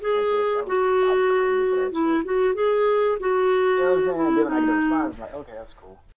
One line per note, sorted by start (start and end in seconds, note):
0.00 0.64 G#4
0.66 1.91 F#4
1.91 2.23 E4
2.24 2.54 F#4
2.54 3.18 G#4
3.19 4.14 F#4
4.14 4.45 E4
4.45 5.09 D#4